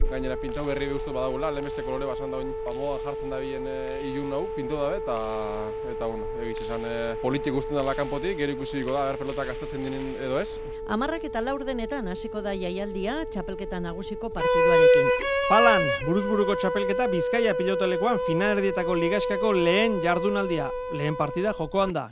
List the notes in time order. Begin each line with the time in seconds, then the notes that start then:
0.00 A4
14.38 B4
15.21 C#5
16.01 B4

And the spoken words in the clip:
Gainera, pintau berri behuztu badagula, lehen beste kolore basan da pamoa jartzen da bien e, ilun hau, pintu dabe, eta, eta bueno, egiz esan e, politik usten dela kanpotik, gero ikusiko da, er pelotak astatzen dinen edo ez. Amarrak eta laurdenetan hasiko da jaialdia txapelketa nagusiko partiduarekin. Palan, buruzburuko txapelketa Bizkaia pilotalekoan finalerdietako ligaskako lehen jardunaldia. Lehen partida jokoan da.